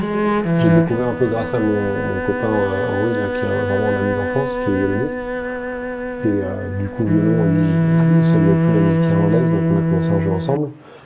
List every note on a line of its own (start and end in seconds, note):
0.00 0.44 G#3
0.44 0.88 E3
0.89 7.05 B3
7.05 10.57 E3